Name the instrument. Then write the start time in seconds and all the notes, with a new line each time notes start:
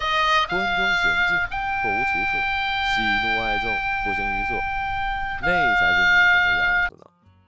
oboe
0.00 D#5
0.48 F5
1.50 G5
5.42 F5